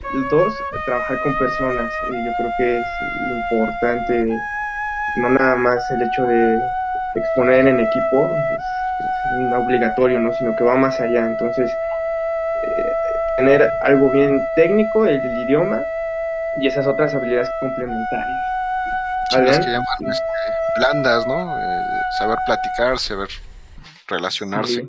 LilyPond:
\new Staff \with { instrumentName = "flute" } { \time 4/4 \tempo 4 = 84 cis''4 dis''2 f''4~ | f''2 gis''2 | fis''2 e''2 | fis''2 e''2~ |
e''1~ | e''1~ | e''4 fis''2. | e''2 fis''2 | }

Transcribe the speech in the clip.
dos, trabajar con personas. yo creo que es importante, no nada más el hecho de exponer en equipo es, un obligatorio, ¿no? Sino que va más allá. Entonces, eh, tener algo bien técnico, el, idioma, y esas otras habilidades complementarias. las que llaman este, blandas, ¿no? Eh, saber platicar, saber relacionarse